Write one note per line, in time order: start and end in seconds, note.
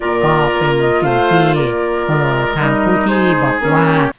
0.00 0.53 A#2
0.00 2.56 F4
0.00 1.04 A#4
0.00 0.75 D5
0.53 1.04 A#3
0.79 1.03 D#5
1.03 1.55 A3
1.03 1.56 C5
1.03 1.54 F5
1.54 2.07 A#3
1.54 3.09 A#4
1.54 2.57 D5
2.07 2.59 G#3
2.58 3.09 G3
2.58 3.60 D#4
2.58 3.08 D#5
3.08 3.59 G#3
3.08 3.86 G#4
3.08 3.59 C5
3.59 4.11 A#3
3.59 4.12 C#4
3.59 4.12 C#5
3.86 4.12 G4